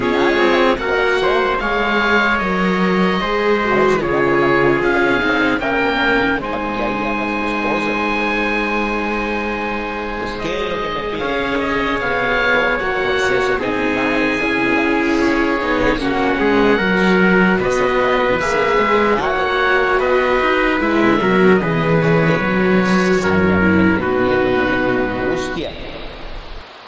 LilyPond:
<<
  \new Staff \with { instrumentName = "oboe" } { \time 4/4 \tempo 4 = 75 cis''4 fis''4 f''4 dis''4~ | dis''4 cis''4 f''4 g''4 | gis''1~ | gis''4 dis''4 f''8 dis''8 f''4 |
fis''4 gis''2 cis''4 | fis''2 dis''4 e''4 | fis''4 dis''4 e''4 dis''8 cis''8~ | cis''2 b'2 | }
  \new Staff \with { instrumentName = "trumpet" } { \time 4/4 gis'4 ais'8 c''8 cis''2 | c''4 gis'2 ais'4 | c''1~ | c''2 cis''2~ |
cis''4 gis'2. | fis'8 gis'8 ais'4 b'2 | cis''4 b'4. ais'8 b'4~ | b'4 ais'4 fis'2 | }
  \new Staff \with { instrumentName = "viola" } { \time 4/4 f'4 fis'4 gis'4 ais'4 | gis'8 fis'8 f'4. dis'8 cis'4 | dis'1~ | dis'4 gis'2. |
fis'4 dis'4 e'4. dis'8 | cis'4 fis'2 gis'4 | fis'2 e'8 fis'8 gis'4 | fis'4. e'8 dis'2 | }
  \new Staff \with { instrumentName = "cello" } { \time 4/4 cis'8 c'8 ais4 gis4 fis4 | gis4 cis4 cis'8 c'8 ais4 | gis1~ | gis2 cis'4 b4 |
ais4 c'4 cis'4. b8 | ais8 gis8 fis4 b4 ais8 gis8 | ais4 b8 dis'8 gis8 fis8 e4 | fis4 fis,4 b,2 | }
>>